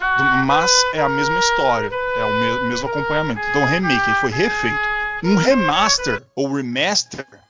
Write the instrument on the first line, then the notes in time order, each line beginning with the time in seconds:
oboe
0.00 F#4
0.48 B4
0.96 A#4
1.90 B4
2.85 A#4
3.35 G#4
3.82 G4
4.31 G#4
5.23 A#4
5.49 C5
5.73 C#5
5.98 B4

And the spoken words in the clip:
mas é a mesma história, é o me- mesmo acompanhamento. Então, remake ele foi refeito. Um remaster ou remaster